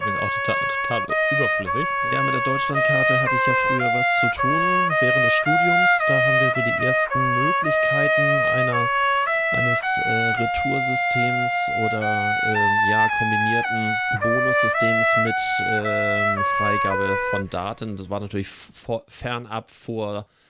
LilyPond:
\new Staff \with { instrumentName = "trumpet" } { \time 4/4 \tempo 4 = 110 cis''2 dis''4 cis''4~ | cis''4 dis''4 c''4 f''4 | cis''4 dis''4 f''4 dis''4 | e''8 dis''8 cis''4 dis''2 |
cis''4 e''4 fis''4 f''4~ | f''2 fis''4 a''4 | gis''4 fis''4 d''4 e''4 | fis''4 e''4 cis''4 b'4 | }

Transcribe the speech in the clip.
übrigens auch total, total überflüssig. Ja, mit der Deutschland-Karte hatte ich ja früher was zu tun während des Studiums. Da haben wir so die ersten Möglichkeiten einer eines äh, Retoursystems oder ähm, ja kombinierten Bonussystems mit ähm, Freigabe von Daten. Das war natürlich fernab vor